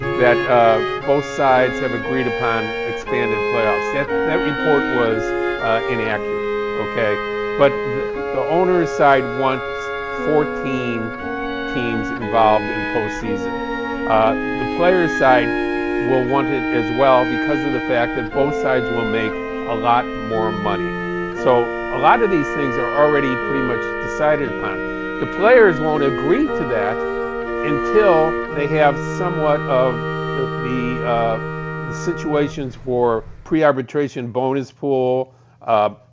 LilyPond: <<
  \new Staff \with { instrumentName = "oboe" } { \time 4/4 \tempo 4 = 59 cis''8 dis''8 f''4 g''4 gis''4 | fis''4 f''4 dis''2 | f''2. fis''4 | gis''4 ais''4 gis''2 |
g''2 f''4 dis''4~ | dis''4 d''2. | dis''2. d''4 | dis''1 | }
  \new Staff \with { instrumentName = "trumpet" } { \time 4/4 gis'4 cis''2 c''4 | ais'4 gis'8 ais'8 c''2 | cis''1 | b'4 ais'4 gis'4 ais'4~ |
ais'2 c''2 | a'4 ais'2.~ | ais'4. gis'8 ais'2~ | ais'1 | }
  \new Staff \with { instrumentName = "viola" } { \time 4/4 f'8 fis'8 gis'4 ais'4 gis'4 | cis'8 dis'8 f'8 g'8 gis'2~ | gis'2. cis'4 | dis'4 cis'4 dis'4 f'4 |
dis'2 c'2 | f'1 | dis'4. f'8 g'4 f'4 | g'1 | }
  \new Staff \with { instrumentName = "tuba" } { \time 4/4 cis4 cis'8 c'8 ais4 gis4 | ais8 c'8 cis'4 gis2 | cis'2 b4 ais4 | gis4 ais4 c'4 d'4 |
dis'2 a2 | f4 ais2 gis4 | fis4 b4 ais2 | dis1 | }
>>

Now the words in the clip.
that uh, both sides have agreed upon expanded playoffs. That that report was uh, inaccurate. Okay, but the, the owner's side wants 14 teams involved in postseason. Uh, the players' side will want it as well because of the fact that both sides will make a lot more money. So a lot of these things are already pretty much decided upon. The players won't agree to that until they have somewhat of the, the, uh, the situations for pre-arbitration bonus pool, uh,